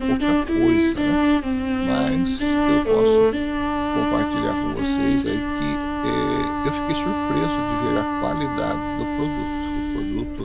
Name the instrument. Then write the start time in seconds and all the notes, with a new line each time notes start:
viola
0.00 C4
0.20 D4
0.48 E4
0.96 D4
1.42 C4
2.39 D4
2.85 A3
3.32 D4
4.77 C#4
5.25 D4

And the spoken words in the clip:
pouca coisa, né? Mas eu posso compartilhar com vocês aí que é, eu fiquei surpreso de ver a qualidade do produto. O produto